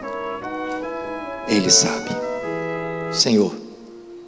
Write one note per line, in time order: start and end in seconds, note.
0.00 0.40 C#4
0.00 0.41 E4
0.00 0.42 A#4
0.00 0.42 C#5
0.41 0.82 D#4
0.41 0.81 F#4
0.41 1.22 B4
0.41 0.82 F#5
0.82 1.02 E4
0.82 2.03 E4
0.82 1.63 G#5
1.05 1.23 D#4
1.23 1.43 C#4
1.23 2.05 C#5
1.44 1.62 B3
1.62 2.02 A3
1.62 2.21 F#5
2.04 2.42 B3
2.04 2.42 D#4
2.04 3.22 B4
2.21 3.22 E5
2.42 3.22 E3
2.42 3.22 G#4